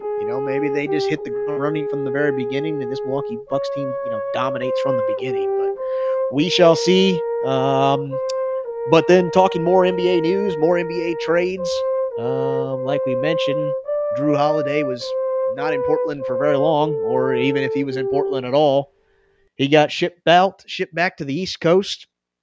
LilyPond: \new Staff \with { instrumentName = "horn" } { \time 4/4 \tempo 4 = 104 gis'4. g'8 gis'2~ | gis'2 cis''2 | c''4 g'4 c''4 ais'4~ | ais'2 c''4 ais'4~ |
ais'1 | c''4 ais'4 c''2 | d''2 c''4 b'4 | c''4 a'2 g'4 | }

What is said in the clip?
you know maybe they just hit the ground running from the very beginning, and this Milwaukee Bucks team you know dominates from the beginning. But we shall see. Um, but then talking more NBA news, more NBA trades. Um, like we mentioned, Jrue Holiday was not in Portland for very long, or even if he was in Portland at all, he got shipped out, shipped back to the East Coast,